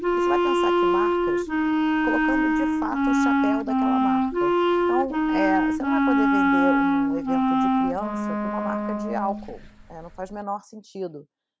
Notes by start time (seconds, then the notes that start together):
0.00 F4
1.46 D#4
2.90 C#4
3.64 C4
4.32 F4
5.10 D#4
5.78 C#4
7.22 C4
7.95 G#3